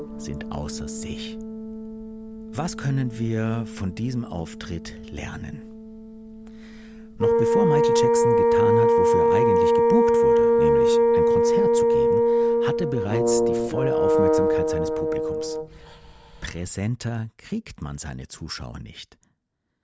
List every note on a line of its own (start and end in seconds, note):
0.00 7.17 A3
7.19 13.06 A#3
13.07 13.70 A#2
13.70 15.66 D#3